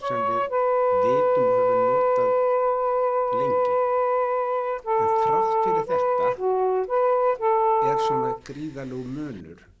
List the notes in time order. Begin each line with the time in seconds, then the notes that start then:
0.00 C#5
0.49 B4
4.84 A4
5.86 B4
6.35 F#4
6.87 B4
7.38 A4